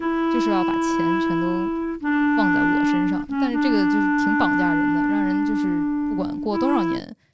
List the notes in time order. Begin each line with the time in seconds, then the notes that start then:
0.00 E4
2.00 D4
3.26 C#4
3.50 D4
6.50 E4